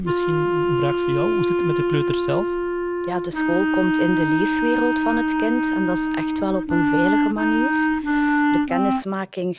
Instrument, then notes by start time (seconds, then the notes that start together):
clarinet
0.04 F4
3.32 D#4
6.66 D4
7.34 D#4
8.02 D4
8.67 C4